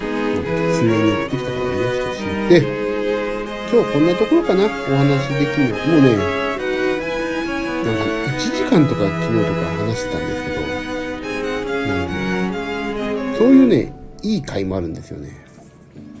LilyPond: <<
  \new Staff \with { instrumentName = "violin" } { \time 4/4 \tempo 4 = 139 gis'4 b'4 cis''4 dis''4~ | dis''2 c''2 | dis''2~ dis''16 f''4.~ f''16~ | f''16 g''4 gis''4 e''4 fis''8.~ |
fis''16 gis''2 fis''4. e''16~ | e''2. fis''4~ | fis''2 gis''8 fis''8 f''4 | fis''4 f''4 dis''8 cis''4. | }
  \new Staff \with { instrumentName = "violin" } { \time 4/4 dis'4 gis'4 ais'4 b'4~ | b'4 ais'4 gis'2 | c''2~ c''16 cis''4.~ cis''16~ | cis''4~ cis''16 dis''4 cis''4 b'8.~ |
b'4~ b'16 cis''2 b'8.~ | b'1~ | b'2 gis'2 | ais'4 gis'2. | }
  \new Staff \with { instrumentName = "viola" } { \time 4/4 b4 e'2 fis'4~ | fis'4 dis'2. | gis'1~ | gis'16 ais'4 gis'2 fis'8.~ |
fis'16 e'2. dis'8.~ | dis'16 gis'2~ gis'8. dis'4~ | dis'2. cis'4~ | cis'2 c'4 f'4 | }
  \new Staff \with { instrumentName = "cello" } { \time 4/4 gis4 e4 dis8 cis8 b,4 | b4 g4 gis2~ | gis2~ gis16 cis'4 c'8.~ | c'16 ais4 c'4 cis'4 dis'8.~ |
dis'16 e'8 dis'8 cis'8 b8 a4 b8.~ | b16 e2~ e8. b4~ | b2 c'4 cis'4 | fis4 gis2 cis4 | }
>>